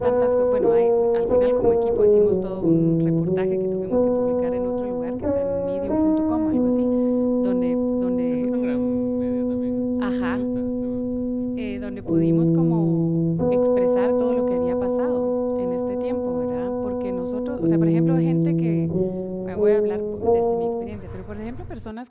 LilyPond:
\new Staff \with { instrumentName = "tuba" } { \time 4/4 \tempo 4 = 92 b4 ais4 b8 ais8 gis8 fis8 | e4 fis4 b2 | cis'4 dis'4 b2~ | b1~ |
b2~ b8 e4.~ | e8 b2.~ b8~ | b2. e4~ | e4 fis4 gis4 ais4 | }